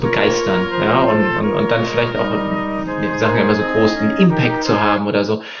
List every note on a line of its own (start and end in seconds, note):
0.00 0.71 A#3
0.00 2.16 F4
0.00 1.07 A#4
0.00 0.70 C#5
0.70 1.42 F3
0.70 1.41 C5
1.07 1.42 A4
1.41 1.77 A#3
1.41 2.85 A#4
1.41 2.12 C#5
1.77 2.13 G#3
2.14 2.85 G3
2.14 4.98 D#4
2.14 2.85 D#5
2.85 3.19 G#3
2.85 4.29 G#4
2.85 3.57 C5
3.19 3.55 A#3
3.57 3.93 C4
3.57 4.29 D#5
3.93 4.27 C#4
4.27 4.98 D#4
4.27 4.65 G4
4.27 4.64 A#4
4.64 4.98 G#4
4.64 4.98 C5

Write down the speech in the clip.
begeistern, ja, und, und, und dann vielleicht auch, Sachen immer so groß, den Impact zu haben oder so.